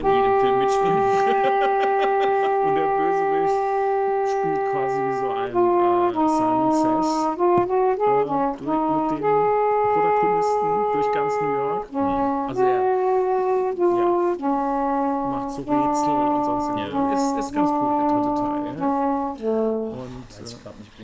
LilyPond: \new Staff \with { instrumentName = "saxophone" } { \time 4/4 \tempo 4 = 96 g'1~ | g'1~ | g'8. f'4 dis'2 f'16~ | f'16 fis'8 gis'8 cis'8 dis'4 gis'4~ gis'16~ |
gis'2. cis'4 | fis'2 f'4 cis'4~ | cis'4 d'2 cis'4 | d'2 cis'4 a4 | }